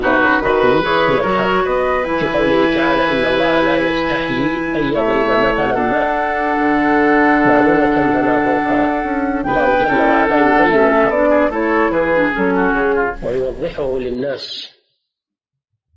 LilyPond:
<<
  \new Staff \with { instrumentName = "flute" } { \time 4/4 \tempo 4 = 146 b'2 cis''2 | dis''4 gis''2.~ | gis''1 | e''4. fis''2~ fis''8~ |
fis''1~ | fis''2. g''4~ | g''4 fis''4 e''4 d''4 | cis''4 b'4 a'4 gis'4 | }
  \new Staff \with { instrumentName = "oboe" } { \time 4/4 fis'4 b'2 ais'4 | b'1~ | b'1 | cis''2 a'2~ |
a'1~ | a'2. b'4 | a'2.~ a'8 gis'8 | a'4 gis'4. fis'4 f'8 | }
  \new Staff \with { instrumentName = "clarinet" } { \time 4/4 dis'4 fis'4 gis'4 fis'4~ | fis'4 e'2.~ | e'1~ | e'2 d'2~ |
d'1~ | d'1 | e'4 d'4 cis'4 d'4 | e'4. d'8 cis'2 | }
  \new Staff \with { instrumentName = "bassoon" } { \time 4/4 b,8 cis8 dis4 e4 fis4 | b4 e2.~ | e1 | a2 d'2 |
d1~ | d4 d'4 cis'4 b4 | cis'4 d'4 a4 b4 | a4 e4 fis4 cis4 | }
>>